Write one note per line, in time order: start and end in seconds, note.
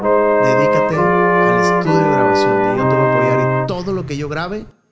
0.00 0.92 G#3
0.00 0.93 D#4
0.00 0.93 C5
0.00 0.92 C5
0.92 1.87 F3
0.92 1.85 F4
0.92 1.83 G#4
0.92 1.84 D5
1.83 2.77 G3
1.83 2.77 D4
1.83 3.68 G4
1.83 2.76 B4
2.76 3.69 C3
2.76 3.71 D#4
2.76 3.69 C5